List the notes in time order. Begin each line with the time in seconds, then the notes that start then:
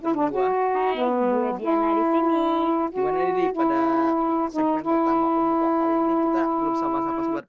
0.00 E4
0.14 D4
0.31 F#4
0.94 B3
1.60 E4
2.91 F#4
3.52 E4
4.51 D#4
4.81 E4